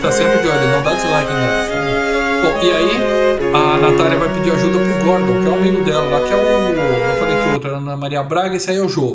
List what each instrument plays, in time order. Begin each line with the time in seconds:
0.00 cello G#3, viola A#4, violin C5 F#5
0.43 cello A#3, violin C#5
0.83 cello C4, viola G#4, violin D#5 G#5
1.27 violin F#5
1.69 cello C#4, violin F5
2.13 violin C#5
2.52 cello G#3, violin D#5
2.98 viola F#4, violin C5
3.38 cello C#3, viola F4, violin G#4 C#5
4.23 cello F#3, viola F#4, violin A#4
5.90 cello B3, violin B4 D#5
6.75 cello A#3, viola G#4, violin F5
7.18 cello G#3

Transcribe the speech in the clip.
tá sempre de olho. Não dá dislike, hein, galera. Só no like. Bom, e aí a Natália vai pedir ajuda pro Gordon, que é um amigo dela lá, que é o. Eu falei que o outro era a Ana Maria Braga, esse aí é o Jô,